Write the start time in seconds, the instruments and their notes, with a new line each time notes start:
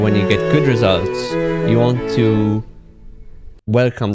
0.00 cello F#3, viola F#4, violin A4 C#5
0.32 cello E3
0.64 cello D3, violin B4
0.99 cello B2
1.27 cello E3, viola E4, violin G#4
1.62 viola D4
1.93 cello A2, viola C#4, violin E4 A4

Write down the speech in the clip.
when you get good results, you want to welcome